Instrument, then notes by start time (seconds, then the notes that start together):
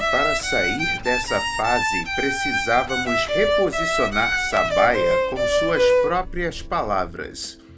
violin
0.00 E5
0.42 F#5
0.78 G5
1.05 A5
1.26 A#5
1.63 A5
2.05 G5
2.89 F#5
3.06 E5
3.28 D5
3.72 E5
4.11 F#5
4.52 E5
4.70 D5
4.93 C5
5.36 D5
5.74 B4